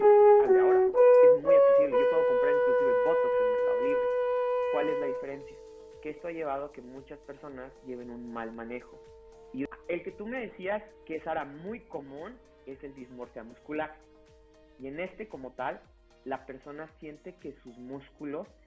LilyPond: \new Staff \with { instrumentName = "horn" } { \time 4/4 \tempo 4 = 127 gis'4 fis'4 b'4 cis''4 | b'1~ | b'2.~ b'16 a'8.~ | a'1~ |
a'1~ | a'1~ | a'1~ | a'1 | }